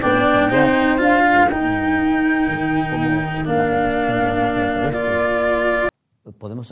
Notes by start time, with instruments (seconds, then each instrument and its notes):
0.00 tuba B3, cello D4, saxophone D5, flute G5
0.50 tuba C4, cello D#4, saxophone C5
0.98 tuba D4, cello F4, flute F5
1.24 saxophone A#4
1.49 tuba D#4, cello D#4, flute G5
2.47 tuba D#3
3.44 tuba A#3, cello D4, flute F5
4.92 cello F4, flute D5